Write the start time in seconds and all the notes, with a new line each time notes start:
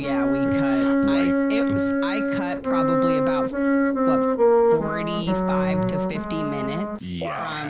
0.00 C#4
2.63 C4
3.51 C#4
3.93 C4
4.37 A#3
4.79 G#3
5.26 F#3
6.13 G#3